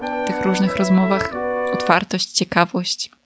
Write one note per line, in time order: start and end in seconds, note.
0.00 0.64 B3
0.00 0.65 D4
0.00 0.98 B4
0.00 0.31 G5
0.31 0.64 F#5
0.64 1.29 C#4
0.64 1.33 E4
0.64 1.31 E5
0.99 1.30 A4
1.30 1.96 B3
1.30 1.96 F#4
1.30 1.95 B4
1.30 1.96 D5